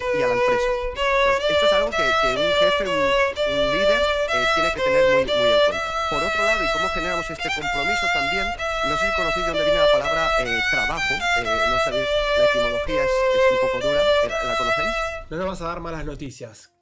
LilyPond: \new Staff \with { instrumentName = "violin" } { \time 4/4 \tempo 4 = 126 b'2 cis''4 d''4 | e''4 d''4 cis''4 d''4~ | d''4 e''4 c''4 d''4 | e''2.~ e''8 f''16 g''16 |
f''2 e''2 | d''4 e''4 fis''4 g''8 f''8 | e''4 d''2 c''4~ | c''4 d''4 e''2 | }